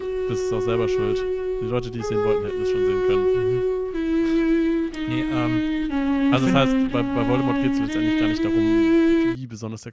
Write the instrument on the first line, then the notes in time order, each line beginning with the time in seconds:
viola
0.00 F#4
1.99 G#4
2.47 F#4
3.93 E4
4.92 D#4
5.90 C#4
6.38 C4
6.90 C#4
7.88 D#4
8.37 E4